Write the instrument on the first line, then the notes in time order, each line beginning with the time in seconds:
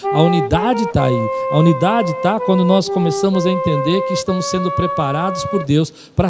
saxophone
0.01 G4
0.48 G#4
0.69 A#4
0.96 C5
2.36 B4
2.81 G4
3.31 C5
4.24 C#5